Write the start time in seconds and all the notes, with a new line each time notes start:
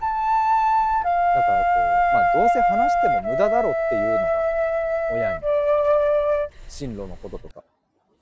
0.00 A5
1.03 F5
3.22 E5
5.41 D5